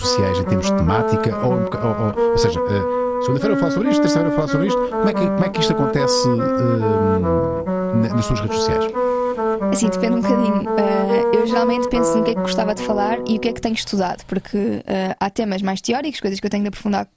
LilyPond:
\new Staff \with { instrumentName = "bassoon" } { \time 4/4 \tempo 4 = 141 b4 fis8 g8 a4 gis8 fis8 | gis4 ais4 b2 | cis'4 d'4. cis'8 b8 a8 | g4 a4 b4 c'4 |
a4 e4 fis4 gis4 | a4 b4 a8 g8 fis4 | g4 a4 ais4 b4 | e4 fis4 b,2 | }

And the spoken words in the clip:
sociais em termos de temática? Ou, ou, ou- ou seja, segunda-feira eu falo sobre isto, terça-feira eu falo sobre isto. Como é que, como é que isto acontece na- nas tuas redes sociais? Assim, depende um bocadinho. Ah, eu geralmente penso no que é que gostava de falar e o que é que tenho estudado, porque ah, há temas mais teóricos, coisas que eu tenho de aprofundar